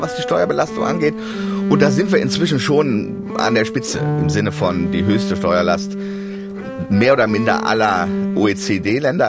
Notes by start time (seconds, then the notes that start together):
0.00 B3
0.66 A3
1.32 G3
3.29 A3
3.96 D3
4.60 G3
6.61 C4
6.91 B3
7.27 A3
7.92 G3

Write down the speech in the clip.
was die Steuerbelastung angeht? Und da sind wir inzwischen schon an der Spitze im Sinne von die höchste Steuerlast mehr oder minder aller OECD-Länder,